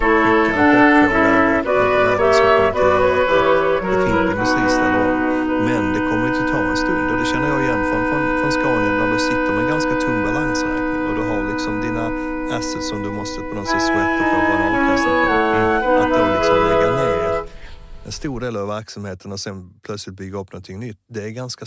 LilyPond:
<<
  \new Staff \with { instrumentName = "flute" } { \time 4/4 \tempo 4 = 110 cis''4 fis''4 e''4 d''4 | e''4 d''8 cis''2 b'8~ | b'2 fis''2~ | fis''1~ |
fis''1~ | fis''1~ | fis''4 gis''2. | fis''4. e''2~ e''8 | }
  \new Staff \with { instrumentName = "oboe" } { \time 4/4 a'2. b'4 | cis''4 b'2 ais'4 | fis'2 b'2~ | b'1~ |
b'1~ | b'1~ | b'2. cis''4~ | cis''4 b'2. | }
  \new Staff \with { instrumentName = "clarinet" } { \time 4/4 e'4 d'4 e'4 fis'4 | g'4 fis'4 g'4 fis'8 e'8 | dis'1~ | dis'1~ |
dis'1~ | dis'1~ | dis'4 e'2.~ | e'4 dis'4 gis'2 | }
  \new Staff \with { instrumentName = "bassoon" } { \time 4/4 a4 d'4 cis'4 b4 | ais4 b4 e4 fis4 | b,2. b4~ | b1~ |
b1~ | b1~ | b4 e'4 dis'4 cis'8 b8 | a4 b4 e2 | }
>>